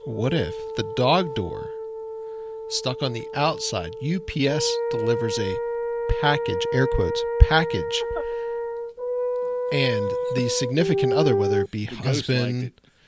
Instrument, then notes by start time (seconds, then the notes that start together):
horn
0.00 A4
4.47 A#4
8.97 B4
10.76 G4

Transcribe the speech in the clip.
What if the dog door stuck on the outside? UPS delivers a package, air quotes, package, and the significant other, whether it be husband,